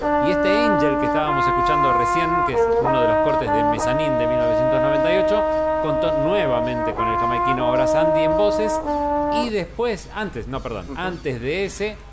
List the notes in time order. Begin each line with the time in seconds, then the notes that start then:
0.01 D4
1.26 F4
2.52 A#3
2.86 D#4
3.45 D4
3.79 D#4
6.97 F4
7.58 D#4
8.83 D4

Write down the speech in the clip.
Y este Angel que estábamos escuchando recién, que es uno de los cortes de Mezzanine de 1998, contó nuevamente con el jamaiquino ahora Sandy en voces. Y después, antes, no, perdón, antes de ese,